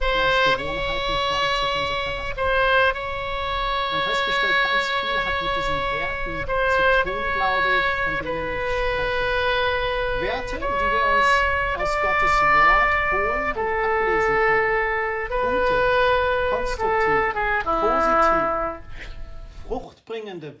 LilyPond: \new Staff \with { instrumentName = "oboe" } { \time 4/4 \tempo 4 = 102 c''4 cis''2. | c''4 cis''2.~ | cis''2. c''4 | cis''2 b'2~ |
b'2 cis''2 | d''2. a'4~ | a'2 b'2~ | b'8 a'4 gis'8 e'2 | }